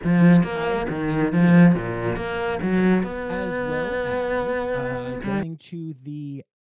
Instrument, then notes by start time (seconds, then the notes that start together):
cello
0.04 F3
0.43 A#3
0.89 D#3
1.32 F3
1.75 A#2
2.15 A#3
2.62 F#3
3.03 B3
5.23 G3